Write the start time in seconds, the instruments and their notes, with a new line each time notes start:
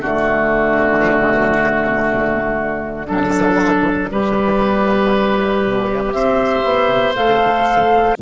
0.00 bassoon D3, clarinet A3, oboe F#4, flute D5
3.07 bassoon F#3, clarinet D4, oboe A4
4.10 bassoon G3, clarinet G4, oboe B4
6.12 bassoon C4, oboe C5, flute E5
6.63 bassoon B3
7.14 bassoon A3, clarinet A4, flute F5